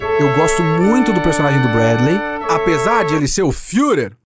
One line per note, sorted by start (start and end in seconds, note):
0.00 0.80 A3
0.00 3.20 A4
0.00 0.80 C#5
0.00 0.80 E5
0.80 2.42 D4
0.80 2.40 D5
0.80 2.40 F#5
2.40 3.20 A3
2.40 3.20 C#5
2.40 3.20 E5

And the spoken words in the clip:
Eu gosto muito do personagem do Bradley. Apesar de ele ser o Führer,